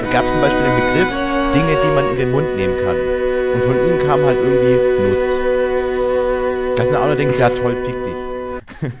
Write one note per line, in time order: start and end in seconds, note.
0.00 1.09 B2
0.00 1.07 D#4
0.00 1.11 B4
0.00 2.17 F#5
1.08 2.16 A#3
1.08 1.62 C#4
1.08 2.17 C#5
1.65 8.60 F#4
2.17 8.60 B3
2.17 8.59 B4
2.17 8.60 D#5